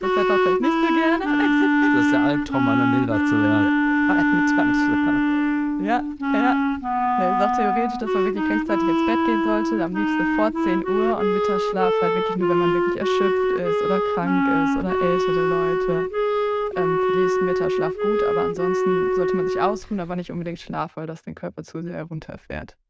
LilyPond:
\new Staff \with { instrumentName = "clarinet" } { \time 4/4 \tempo 4 = 97 fis'4 e'4 d'2 | cis'4 d'2.~ | d'2 cis'4 b4~ | b4 fis'8 dis'8 e'2 |
dis'4 e'8 fis'8 gis'4 a'4 | f'4 fis'4 gis'4 cis'4 | fis'2 gis'4 fis'4~ | fis'4 gis'4 fis'2 | }